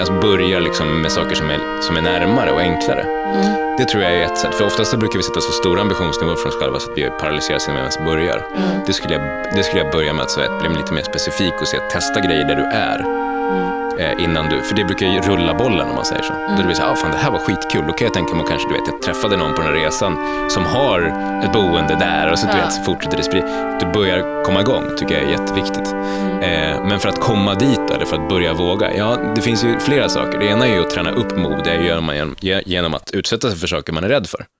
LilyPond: <<
  \new Staff \with { instrumentName = "flute" } { \time 4/4 \tempo 4 = 60 dis''2 f''4 g''4 | f''8 dis''8 d''2 ais'4~ | ais'4 dis''4 cis''4 c''4 | f''4 g''4 gis''2 |
g''2 ais''4 a''4~ | a''4 g''2 e''4 | d''4 b'2 c''8 b'8 | a'2 d''4 b'4 | }
  \new Staff \with { instrumentName = "oboe" } { \time 4/4 ais'1 | c''4 ais'2 g'4~ | g'4 gis'4 ais'4 gis'4~ | gis'4 ais'4 gis'4 ais'4~ |
ais'2. dis''4 | d''4 b'2 a'8 g'8 | a'4 g'2.~ | g'4 fis'8 g'8 a'4. g'8 | }
  \new Staff \with { instrumentName = "clarinet" } { \time 4/4 g'8 f'8 dis'4 d'4 dis'4 | f'2. dis'4~ | dis'1 | cis'2 dis'4 ais4 |
dis'2 f'4 g'4 | fis'4 d'2 cis'4 | d'2. c'8 d'8 | e'4 d'2. | }
  \new Staff \with { instrumentName = "bassoon" } { \time 4/4 dis8 f8 g8 gis8 ais4 dis4 | a4 ais2 dis'4~ | dis'8 d'8 c'8 ais8 gis8 g8 gis4 | cis'4 ais4 c'4 d'4 |
dis'2 d'4 c'4 | d'4 g2 a4 | d4 g4. fis8 e8 d8 | c4 d8 e8 fis8 d8 g4 | }
>>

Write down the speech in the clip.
Alltså börjar liksom med saker som är, som är närmare och enklare. Det tror jag är ett sätt, för oftast så brukar vi sätta så stora ambitionsnivåer för oss själva så att vi paralyseras innan vi ens börjar. Det, skulle jag, det skulle jag börja med att så vet, bli lite mer specifik och se, testa grejer där du är. Eh, innan du, för det brukar ju rulla bollen om man säger så. Då det blir så här, ah, fan det här var skitkul, då kan jag tänka mig att kanske, du vet, jag träffade någon på den här resan som har ett boende där och så, du Ja. vet, så fortsätter det sprida. Att du börjar komma igång tycker jag är jätteviktigt. Eh, men för att komma dit eller för att börja våga, ja det finns ju flera saker. Det ena är ju att träna upp mod, det gör man genom, genom att utsätta sig för saker man är rädd för.